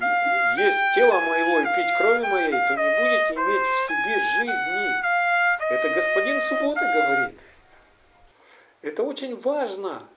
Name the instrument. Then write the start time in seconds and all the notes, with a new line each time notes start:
trumpet
0.00 F5
0.56 G5
1.11 G#5
1.64 F5
2.22 G5
2.51 F5
2.76 D#5
3.36 C5
3.88 G#5
4.46 F#5
5.02 F5
5.59 D#5
6.75 F5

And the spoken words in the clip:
есть тело моего и пить крови моей, то не будете иметь в себе жизни. Это господин суббота говорит. Это очень важно.